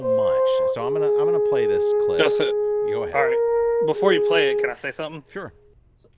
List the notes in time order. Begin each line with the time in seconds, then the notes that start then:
0.00 C5
0.78 G#4
3.14 A#4
3.93 G#4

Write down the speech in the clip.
much. So I'm gonna I'm gonna play this clip. Go ahead. all right. Before you play it, can I say something? Sure.